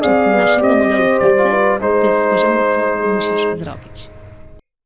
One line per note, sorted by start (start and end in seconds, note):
0.00 0.32 C4
0.00 0.59 G#4
0.00 0.89 D5
0.00 0.61 F5
0.32 0.60 B3
0.59 1.20 C4
0.59 1.33 G4
0.59 1.19 D#5
0.90 1.50 C5
1.19 1.80 G3
1.19 1.78 D5
1.37 1.80 F4
1.50 1.80 B4
1.80 3.59 G#3
1.80 3.59 D#4
1.80 2.99 C5
1.80 3.60 C5
2.99 3.58 G#4